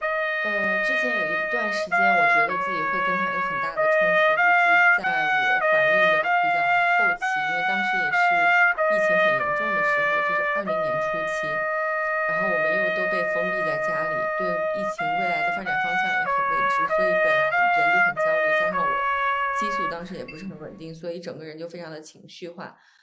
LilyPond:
\new Staff \with { instrumentName = "trumpet" } { \time 4/4 \tempo 4 = 96 dis''2. f''4 | cis''2 dis''4 f''4 | fis''4 dis''4 f''4. fis''8~ | fis''4 f''4 dis''4 d''4~ |
d''4 dis''2.~ | dis''1 | f''4 fis''4 cis''4 dis''4 | f''4 dis''4 cis''2 | }